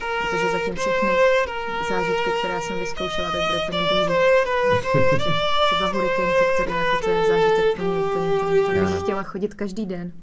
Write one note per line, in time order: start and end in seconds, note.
0.00 0.71 A#4
0.76 1.46 C5
1.46 2.94 A#4
2.96 3.70 D#5
3.71 4.08 D5
4.08 4.44 C5
4.44 4.81 B4
4.82 5.19 C5
5.19 5.93 D5
5.93 6.67 C5
6.68 7.01 B4
7.01 7.75 A4
7.78 9.23 G4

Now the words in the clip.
Protože zatím všechny zážitky, které jsem vyzkoušela, tak byly úplně boží. Takže třeba Hurricane Factory, jako to je zážitek pro mě úplně, tam, tam bych na... chtěla chodit každý den.